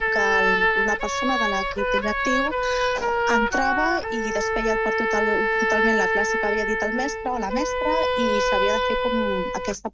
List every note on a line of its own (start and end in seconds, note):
0.00 0.99 A4
0.99 1.74 C#5
1.76 2.01 B4
2.01 2.50 C#5
2.50 3.00 B4
3.00 3.50 A#4
3.50 4.00 F#4
4.01 7.49 A4
7.49 9.74 B4